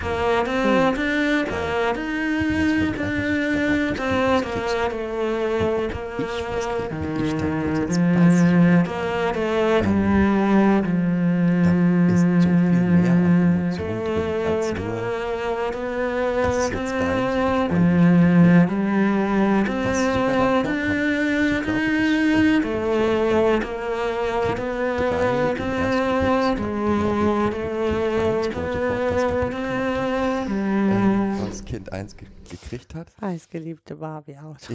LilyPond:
\new Staff \with { instrumentName = "cello" } { \time 4/4 \tempo 4 = 61 ais8 c'8 d'8 ais8 dis'4 d'4 | c'8 ais8 a4 ais4 dis4 | f4 ais8 a8 g4 f4~ | f2 a4 ais4 |
b4 c'4 f4 g4 | c'4 d'4 dis'4 a4 | ais4 b4 c'4 gis4 | a4 b4 c'4 g4 | }